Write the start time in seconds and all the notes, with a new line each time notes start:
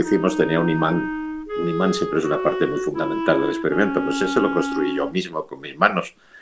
0.00 D#4
1.46 G#4
2.21 F#4
2.91 E4
3.67 C#4